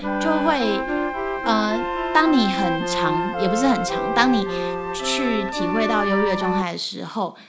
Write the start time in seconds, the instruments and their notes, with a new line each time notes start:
0.00 bassoon G3, clarinet D4, oboe B4, flute G5
0.58 bassoon C4, clarinet E4, oboe C5
0.84 bassoon D4, clarinet F4
1.12 bassoon E4, clarinet G4
1.40 bassoon C4, clarinet E4
1.67 clarinet F4, bassoon F4, flute A5
1.94 bassoon E4
2.24 bassoon C4, flute G5
2.51 clarinet E4
2.77 bassoon F3, clarinet F4, flute A5
3.32 clarinet A4, flute F5
3.86 bassoon E3, clarinet G4, flute G5
4.44 bassoon F3, flute A5
4.98 bassoon C4, oboe E5
5.52 bassoon D4, clarinet F#4, oboe D5
6.07 bassoon G3, clarinet G4, flute A#5
6.36 clarinet F#4, flute A5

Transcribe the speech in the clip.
就会呃，当你很长，也不是很长，当你去体会到优越状态的时候。